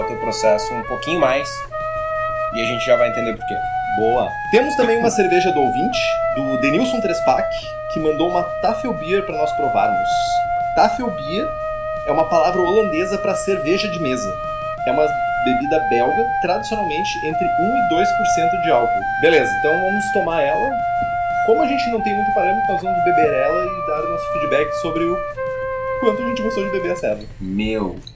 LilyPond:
\new Staff \with { instrumentName = "flute" } { \time 4/4 \tempo 4 = 71 a'4 cis''4 dis''4 e''4 | fis''4 gis''4 fis''4 e''8 dis''8 | e''4 dis''2 f''4~ | f''4 dis''2.~ |
dis''4. f''4 g''4 gis''8~ | gis''8 f''2 g''4. | gis''8 f''4. g''4 f''8 dis''8 | d''2 c''2 | }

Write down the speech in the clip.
o teu processo um pouquinho mais e a gente já vai entender por quê. Boa. Temos também uma cerveja do ouvinte, do Denilson Trespac, que mandou uma Tafelbier para nós provarmos. Tafelbier é uma palavra holandesa para cerveja de mesa. É uma bebida belga, tradicionalmente entre 1 e 2% de álcool. Beleza, então vamos tomar ela. Como a gente não tem muito parâmetro, nós vamos beber ela e dar o nosso feedback sobre o quanto a gente gostou de beber a serva. Meu,